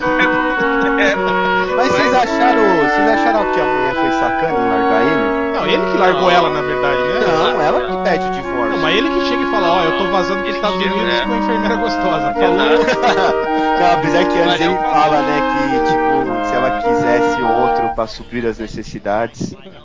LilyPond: <<
  \new Staff \with { instrumentName = "flute" } { \time 4/4 \tempo 4 = 107 b'4 cis''2 d''4 | e''4 fis''8 g''8 a''4 g''4 | fis''4 e''2 dis''4~ | dis''2 fis''4 gis''4~ |
gis''2. ais''4~ | ais''4 f''4. dis''4. | g''4 gis''4 g''4 gis''4 | g''4 f''2 g''4 | }
  \new Staff \with { instrumentName = "oboe" } { \time 4/4 fis'2 ais'4 b'4 | a'2 b'2 | cis''2 ais'4 b'4~ | b'2 cis''2~ |
cis''1~ | cis''4 c''4 ais'2~ | ais'2. c''4 | g'4 c''4 ais'2 | }
  \new Staff \with { instrumentName = "clarinet" } { \time 4/4 dis'4 cis'4 fis'2 | e'4 d'8 e'8 fis'4 e'4 | cis'2 fis'2~ | fis'2. f'4~ |
f'2. fis'8 f'8 | dis'2 d'4 g'4 | dis'4 f'4 dis'2~ | dis'2 d'4 ais4 | }
  \new Staff \with { instrumentName = "bassoon" } { \time 4/4 b4 ais4 fis4 b4 | cis'4 d'4 dis'4 e'4 | ais2 fis4 b4~ | b2 fis4 cis'4~ |
cis'2. fis4 | g4 gis4 ais4 dis4 | dis'4 d'4 dis'4 c'4 | ais4 gis4 ais4 dis4 | }
>>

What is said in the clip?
É bobo. É bobo. Mas vocês acharam. Vocês acharam que a mulher foi sacana em largar ele? Não, ele que largou Não. ela, na verdade, né? Não, ela ela. que pede o divórcio. Não, mas ele que chega e fala, ó, eu tô vazando pros ele Estados chega, Unidos é. com a enfermeira gostosa. Falou. Não, apesar que antes Valeu, ele falou. fala, né, que, tipo, se ela quisesse outro pra suprir as necessidades.